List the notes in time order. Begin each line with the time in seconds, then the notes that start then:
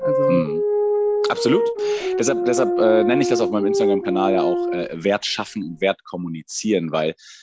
0.00 C5
0.44 G#4
1.34 A#4
1.76 G#4
2.00 F#4
2.22 F4
3.57 G4
4.01 F4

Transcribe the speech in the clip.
Also. Hm. Absolut. Deshalb, deshalb äh, nenne ich das auf meinem Instagram-Kanal ja auch äh, Wert schaffen und Wert kommunizieren, weil